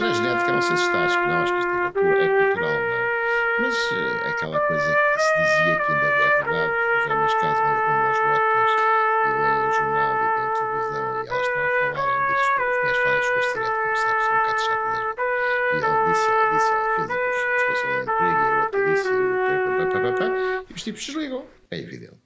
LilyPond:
\new Staff \with { instrumentName = "trumpet" } { \time 4/4 \tempo 4 = 93 f'2. g'4 | ais'2. d''4 | dis''4 d''4 ais'4 a'4~ | a'1~ |
a'4. b'4 cis''4 b'8~ | b'4 a'2~ a'8 b'8~ | b'8 a'2 b'4. | a'4 g'8 fis'2~ fis'8 | }